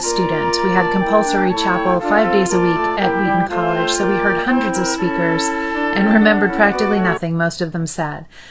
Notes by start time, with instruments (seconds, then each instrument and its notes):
0.00 bassoon A#3, clarinet F4, oboe D5, flute A#5
0.75 flute A5
1.00 clarinet E4, flute G5
1.24 clarinet D4
1.48 bassoon A3, clarinet E4, oboe C#5, flute A5
1.74 flute G5
1.98 bassoon D4, clarinet F4, oboe A4, flute F5
2.22 bassoon C4
2.48 bassoon A#3, oboe D5, flute A5
2.73 bassoon A3
2.98 bassoon A#3, clarinet E4, oboe G4, flute G5
3.23 bassoon G3
3.47 bassoon A3, clarinet F4, oboe C5, flute F5
3.74 flute G5
3.98 bassoon A#3, oboe D5
4.46 bassoon C4, clarinet E4, oboe C5
4.73 oboe A#4
4.96 bassoon C#4, oboe A4, flute A5
5.73 bassoon D4
5.95 bassoon C#4, flute G5
6.18 bassoon D4, clarinet D4, flute F#5
6.46 bassoon C#4, clarinet E4
6.70 bassoon B3, clarinet F#4, oboe D5
6.94 bassoon A3, oboe C#5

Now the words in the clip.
student. We had compulsory chapel five days a week at Wheaton College, so we heard hundreds of speakers and remembered practically nothing most of them said.